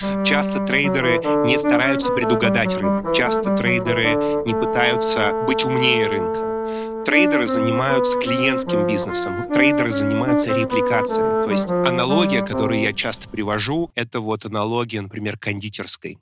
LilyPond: \new Staff \with { instrumentName = "bassoon" } { \time 4/4 \tempo 4 = 149 g2 fis8 e8 d4 | d'8 cis'8 b8 a8 g8 fis8 g8 e8 | a8 g8 fis8 e8 d4 a4~ | a1~ |
a4. d'4 c'4 b8~ | b8 c'4 f4 f'4 d'8~ | d'8 cis'4 d'8 c'8 b4 a8~ | a8 g8 f4 g4 c4 | }